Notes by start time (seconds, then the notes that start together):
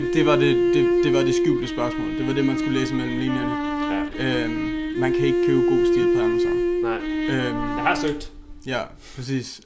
0.00 F4
1.62 D#4
3.27 D4
4.13 D#4
4.94 F4
6.99 D#4
7.36 D4